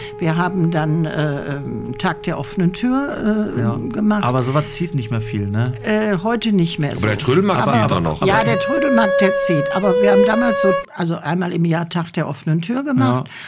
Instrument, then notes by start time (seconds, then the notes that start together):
violin
0.00 G#4
8.29 C#5
9.82 B4
10.32 C#5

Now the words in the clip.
Wir haben dann äh, ähm, Tag der offenen Tür äh, gemacht. Aber sowas zieht nicht mehr viel, ne? Äh, heute nicht mehr. so. der Trödelmarkt Aber- zieht doch noch. Ja, Aber- der Trödelmarkt, der zieht. Aber wir haben damals so, also einmal im Jahr Tag der offenen Tür gemacht,